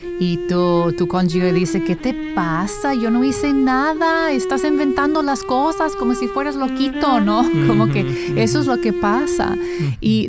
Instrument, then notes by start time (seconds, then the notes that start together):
viola
0.02 F4
1.30 F#4
1.65 E4
1.99 D#4
2.65 G#4
3.95 F#4
5.26 G4
6.60 C4
6.93 D4
7.24 E4
7.93 F4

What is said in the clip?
y tu, tu cónyuge dice, ¿qué te pasa? Yo no hice nada, estás inventando las cosas como si fueras loquito, ¿no? Como que eso es lo que pasa. Y